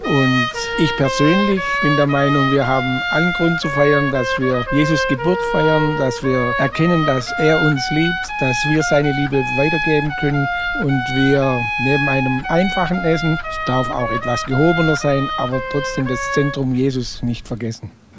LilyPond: \new Staff \with { instrumentName = "oboe" } { \time 4/4 \tempo 4 = 116 dis''4 ais'4 c''4 cis''4 | dis''4 f''2 cis''4 | c''8 cis''16 dis''16 c''4 ais'2 | cis''4 dis''4 f''4 fis''4 |
gis''4 f''8 fis''8 gis''4. fis''8 | f''4 fis''4 gis''2 | fis''4 f''4 dis''4 cis''8 dis''8 | f''4 dis''4 c''4 cis''4 | }